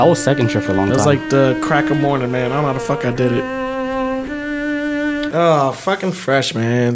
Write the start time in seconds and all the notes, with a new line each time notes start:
0.00 D4
1.08 D#4
2.09 A#3
3.17 C4
4.27 D4